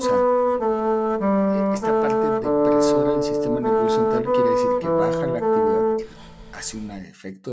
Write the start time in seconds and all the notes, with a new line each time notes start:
0.00 B3
0.59 A3
1.19 G3
1.81 A3
2.42 D3
3.61 A3
4.24 B3
4.81 E3
5.39 A3